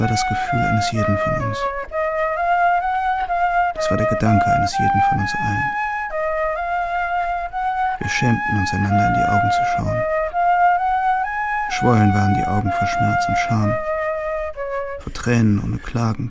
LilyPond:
\new Staff \with { instrumentName = "flute" } { \time 4/4 \tempo 4 = 128 fis''4 f''4 dis''4 cis''4 | dis''4 f''4 fis''4 f''4 | dis''4 f''4 g''4 gis''4~ | gis''4 dis''4 f''2 |
fis''4 gis''2 f''4~ | f''4 dis''4 f''4 fis''4 | gis''4 fis''2 f''4~ | f''4 dis''2 cis''4 | }